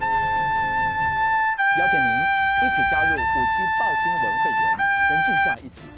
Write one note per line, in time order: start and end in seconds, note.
0.00 1.57 A5
1.57 3.17 G5
3.17 4.77 A5
4.77 5.55 G5